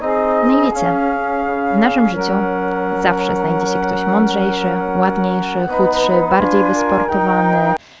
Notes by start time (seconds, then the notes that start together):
0.00 C4 D#4 G#4 D#5
0.73 C#4 F5
1.45 C#3
2.14 F#3 A#4 F#5
5.65 B3 D#4 B4
6.37 D4 F4 G#5
6.74 A#4
7.08 D#4 G5